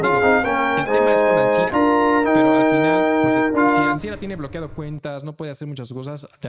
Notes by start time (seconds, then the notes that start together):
0.00 C#4 F4 G#4 F5
0.22 C4 D#4
0.43 A#3 C#4 A#4 G5
0.85 G#3 D#4 C5 G#5
1.71 D4 F4 A#4 A#5
2.23 D#4 G5
3.53 D4 F4 F5